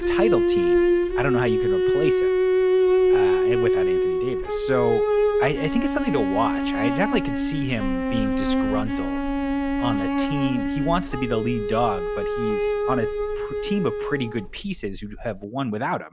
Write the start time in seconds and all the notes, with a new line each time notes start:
0.00 F4
1.10 F#4
4.44 G#4
5.53 C#4
7.78 C4
8.86 C#4
11.11 G#4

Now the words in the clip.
title team, I don't know how you can replace him uh, without Anthony Davis. So I, I think it's something to watch. I definitely could see him being disgruntled on a team. He wants to be the lead dog, but he's on a team of pretty good pieces who have won without him.